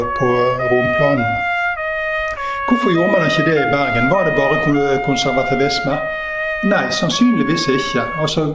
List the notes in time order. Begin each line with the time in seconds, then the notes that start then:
0.00 C#5
0.58 D#5
1.17 F5
1.76 D#5
2.36 C#5
2.94 D#5
3.55 F5
4.13 D#5
4.73 F5
5.91 D#5
7.11 C#5